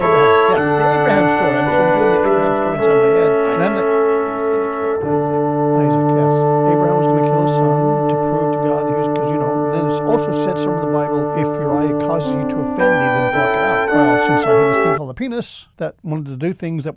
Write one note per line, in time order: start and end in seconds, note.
0.00 0.56 A3
0.00 0.54 E4
0.00 1.64 A4
0.00 0.55 C#5
0.55 1.12 D3
0.55 2.77 D4
0.55 2.22 F#5
1.13 1.38 D4
1.38 1.66 C#4
1.64 1.96 B3
1.64 2.75 B4
1.97 2.24 A3
2.23 2.78 G3
2.23 5.01 E5
2.78 5.00 A3
2.78 5.00 C#4
2.78 12.77 A4
5.00 11.69 D3
5.00 13.33 D4
5.00 12.78 F#5
11.69 12.23 D4
12.23 12.77 C4
12.77 13.32 B3
12.77 13.32 B4
12.77 13.87 G5
13.32 13.89 C#4
13.32 13.88 E4
13.32 14.71 A4
13.87 14.44 D4
13.87 14.42 F#5
14.42 14.98 A3
14.42 14.98 C#4
14.42 14.98 E5
14.72 14.98 G4